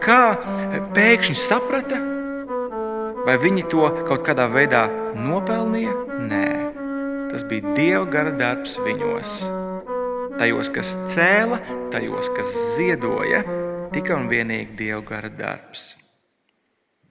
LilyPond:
\new Staff \with { instrumentName = "bassoon" } { \time 4/4 \tempo 4 = 134 b4 g4 fis4 b4 | cis'4. b8 a4 b4 | e2 a4. gis8 | fis4 b8 cis'8 d'4 cis'4~ |
cis'4 d'4 cis'4. b8 | ais8 gis8 fis4 b4 cis'4 | fis2 b,4 b4 | ais4 b4 f4 fis4 | }